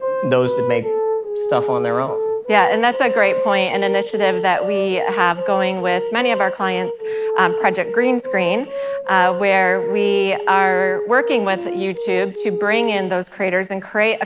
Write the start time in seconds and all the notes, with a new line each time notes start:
0.00 C5
0.42 B4
0.82 A4
1.23 G#4
2.05 A4
2.44 B4
2.90 C5
3.70 A#4
4.09 A4
4.52 D5
4.91 A#4
5.35 C5
5.78 A#4
6.16 C5
6.58 A#4
6.98 A4
7.81 A#4
8.22 C5
8.64 C#5
9.04 C5
9.45 A#4
10.29 G#4
11.11 A#4
11.49 F4
11.94 A#4
12.31 G#4